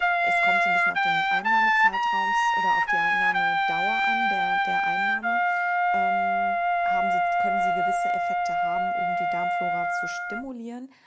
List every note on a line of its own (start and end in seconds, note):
0.00 0.94 F5
0.94 1.42 G5
1.44 1.91 A5
1.92 2.87 A#5
2.87 3.33 G#5
3.33 5.22 G5
5.22 10.45 F5